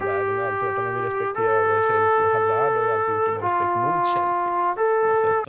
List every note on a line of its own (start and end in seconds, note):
0.00 1.35 G4
1.35 3.39 A4
3.41 4.76 F4
4.76 5.45 A4